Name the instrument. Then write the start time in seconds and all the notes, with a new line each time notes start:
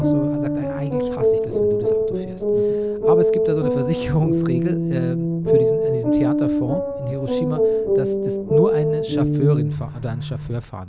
tuba
0.00 D4
0.61 C#4
0.90 B3
1.18 A3
1.52 G#3
1.83 A3
2.10 F#3
2.40 G#3
3.01 A3
3.61 B3
4.23 E3
5.45 A3
6.04 D4
6.67 C#4
7.27 B3
7.55 A3
7.86 G3
8.48 A3
9.08 D3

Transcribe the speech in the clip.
auch so, er sagt, eigentlich hasse ich das, wenn du das Auto fährst. Mhm. Aber es gibt da so eine Versicherungsregel äh, für diesen, in diesem Theaterfonds in Hiroshima, dass das nur eine Chauffeurin oder ein Chauffeur fahren